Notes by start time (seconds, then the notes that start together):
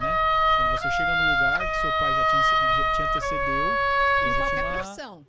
0.00 D#5
0.80 F5
1.58 D#5
3.21 C#5